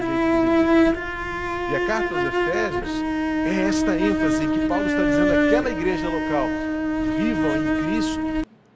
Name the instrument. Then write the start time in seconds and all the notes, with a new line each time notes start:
cello
0.00 E4
0.95 F4
2.83 D#4
4.70 D4
5.65 D#4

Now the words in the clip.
jeito de viver. E a carta aos Efésios é esta ênfase em que Paulo está dizendo àquela igreja local: vivam em Cristo,